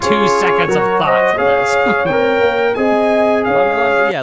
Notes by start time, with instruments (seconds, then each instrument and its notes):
0.00 tuba C#4, trombone F4, horn G#4, trumpet C#5
0.67 tuba F#3, trombone F#4, horn A#4
1.05 horn C5, trumpet D#5
1.34 tuba C#4, trombone G#4, horn C#5, trumpet F5
2.06 tuba C4, trombone A#4, trumpet G5
2.40 tuba A#3
2.74 tuba C4, trombone G#4, horn D#5, trumpet G#5
3.44 tuba C#4, horn C#5, trumpet F5